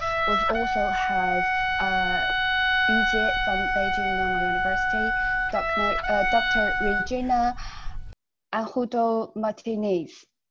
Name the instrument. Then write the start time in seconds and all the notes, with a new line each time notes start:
oboe
0.00 E5
0.54 F#5
5.53 E5
6.02 F#5